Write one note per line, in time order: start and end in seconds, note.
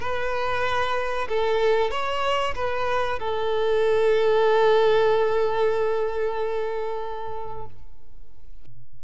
0.00 1.28 B4
1.29 1.90 A4
1.90 2.54 C#5
2.55 3.19 B4
3.19 7.66 A4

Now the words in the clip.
lo vi por primera vez. Era una sombra enorme de casi dos metros. En ese, en ese momento quedé en blanco. Fue como, ¿qué carajos